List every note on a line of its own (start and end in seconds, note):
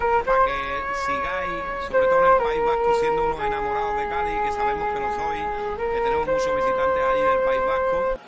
0.00 0.22 A#4
0.25 0.47 C5
0.47 1.91 C#5
1.92 2.38 C5
2.38 3.34 A#4
3.38 5.77 G#4
5.77 6.25 A#4
6.26 8.16 C5